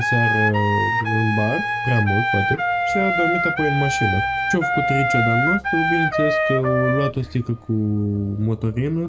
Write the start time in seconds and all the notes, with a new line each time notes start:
0.00 G#5
0.53 A#5
1.04 G#5
2.06 G5
2.57 F5
3.56 G5
4.60 F5
5.63 G5
6.12 D#5
6.63 D5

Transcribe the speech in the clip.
seară în bar, prea mult, poate, și a dormit apoi în mașină. Ce-a făcut Richard al nostru? Bineînțeles că a luat o sticlă cu motorină